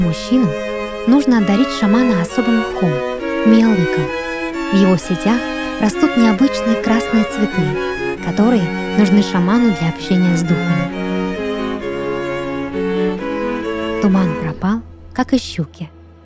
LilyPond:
<<
  \new Staff \with { instrumentName = "violin" } { \time 4/4 \tempo 4 = 132 dis''2. e''4~ | e''4 fis''4 dis''4 cis''4 | fis''4 gis''4 a''4 gis''4~ | gis''4 f''4 dis''4 f''4 |
fis''4 gis''4 fis''2~ | fis''4 f''4 fis''4 f''4 | dis''2 cis''2 | a'4 b'4 cis''4 b'4 | }
  \new Staff \with { instrumentName = "violin" } { \time 4/4 c''2. cis''4 | b'4 cis''4 b'4 ais'4 | b'2 cis''4 dis''4~ | dis''4 cis''4 c''4 cis''4~ |
cis''8 b'16 ais'16 b'8 gis'8 ais'2~ | ais'2. gis'8 cis''8 | ais'4 gis'8 fis'8 f'2 | fis'4 e'2. | }
  \new Staff \with { instrumentName = "viola" } { \time 4/4 gis'1~ | gis'4 fis'2 e'4 | fis'4 e'2 dis'4~ | dis'4 f'8 fis'8 gis'2 |
cis'8 fis'4 f'8 cis'2~ | cis'2~ cis'8 c'8 cis'4~ | cis'4 c'4 gis4 cis'4~ | cis'8 d'8 cis'8 b8 a4 b4 | }
  \new Staff \with { instrumentName = "cello" } { \time 4/4 gis2. cis'4 | gis4 ais4 b4 cis'4 | dis'4 e'4 cis'4 c'4~ | c'4 cis'4 gis4 cis'8 b8 |
ais8 fis8 cis'8 cis8 fis2~ | fis4 ais4 dis4 f4 | fis4 gis4 cis2 | fis4 gis4 a4 gis4 | }
>>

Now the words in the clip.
мужчину, нужно одарить шамана особым мхом– миолыком. В его сетях растут необычные красные цветы, которые нужны шаману для общения с духами. Туман пропал, как и щуки.